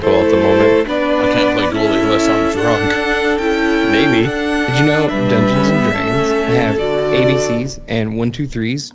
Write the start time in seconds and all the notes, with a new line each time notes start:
0.00 A3 E4 A4 C5
0.85 B3 D4 B4 D5
1.69 C#4 E4 A4 E5
2.53 D4 F#5
3.37 C#4 E4 G5
4.23 D4 F#5
5.07 G3 B4 E5
5.51 C#4
5.71 B3
5.91 A3 C#4 A4
6.77 D3 F#4 D5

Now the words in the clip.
goal at the moment. I can't play goalie unless I'm drunk. Maybe. Did you know Dungeons and Dragons have ABCs and one two threes